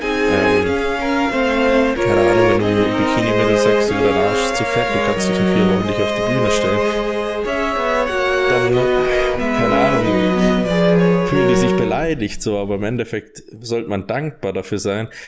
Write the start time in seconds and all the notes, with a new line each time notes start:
0.00 C4 D#4 G#4 G#5
0.62 C#4 F5
1.00 A#4
1.30 A3 C4 C5
1.95 A#3 F4 A#4 C#5
2.58 C4 D#4 G#4 D#5
2.92 A#4
3.21 G#3 G#4 C5
3.87 C#4 C#5 F5
4.22 C4
4.53 A#3 A#4
4.87 G#3
5.16 F#3 D#5
5.82 G#3 G#4 C5
7.44 C#4 C#5 E5
7.76 B3
8.06 A#3 F#4 F#5
8.72 B3 B4 D#5
9.06 A#3
9.36 G#3 B3 E5
9.69 C#4
10.00 F#3 D#4 D#5
10.34 B3
10.64 F3 G#4 D5
10.98 C#5
11.31 F#3 F#4 A#4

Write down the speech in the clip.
ähm, keine Ahnung, wenn du im Bikini-Mittel sagst, jo, dein Arsch ist zu fett, du kannst dich in vier Wochen nicht auf die Bühne stellen, dann, keine Ahnung, fühlen die sich beleidigt so, aber im Endeffekt sollte man dankbar dafür sein,